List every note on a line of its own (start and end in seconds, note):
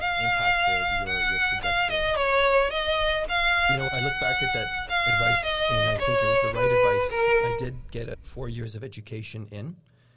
0.00 1.06 F5
1.06 1.60 F#5
1.62 1.89 F5
1.89 2.15 D#5
2.15 2.70 C#5
2.70 3.24 D#5
3.28 3.79 F5
3.79 4.88 F#5
4.89 5.43 F5
5.43 5.97 D#5
5.99 6.53 C#5
6.54 7.09 B4
7.10 7.64 A#4